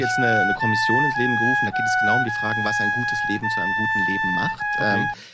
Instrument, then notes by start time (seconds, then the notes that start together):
clarinet
0.00 F#5
0.58 A5
1.13 G#5
1.71 F#5
2.25 G#5
3.41 A5
4.58 G#5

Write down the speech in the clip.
jetzt eine, eine Kommission ins Leben gerufen. Da geht es genau um die Fragen, was ein gutes Leben zu einem guten Leben macht. Okay. Ähm,